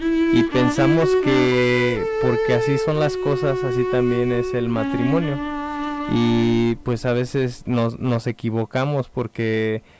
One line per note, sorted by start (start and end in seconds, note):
0.00 0.48 E4
0.51 0.75 D4
0.75 0.98 E4
0.98 1.23 F#4
1.23 1.47 D4
1.50 1.96 B4
1.96 2.93 A4
2.95 4.74 F#4
4.74 5.20 C#4
5.20 6.66 D4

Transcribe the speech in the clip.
y pensamos que porque así son las cosas así también es el matrimonio y pues a veces nos, nos equivocamos porque